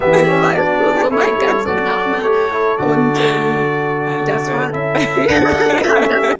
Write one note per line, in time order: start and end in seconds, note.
0.00 0.56 E3
0.00 0.26 B3
0.00 0.54 G4
0.00 0.54 E5
0.26 0.54 C#4
0.54 1.11 B3
0.54 1.10 D4
0.54 0.82 F#4
0.54 1.10 D5
0.82 1.09 G#4
1.09 1.37 A3
1.09 1.66 E4
1.09 6.09 A4
1.09 1.65 C#5
1.37 1.64 G3
1.65 2.22 F#3
1.65 2.22 F#4
1.65 2.21 D5
2.22 2.77 A3
2.22 2.51 G4
2.22 2.77 C#5
2.51 2.78 E4
2.77 4.73 D3
2.77 4.72 F#4
2.77 4.71 D5
4.72 5.28 C#4
4.72 5.27 E4
4.72 5.27 E5
5.27 5.83 D4
5.27 5.82 F#5
5.83 6.36 A3
5.83 6.36 C#4
5.83 6.36 E5
6.12 6.36 G4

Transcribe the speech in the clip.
so, weißt du, so mein ganzer Name. Und ähm, das, war, ja, das,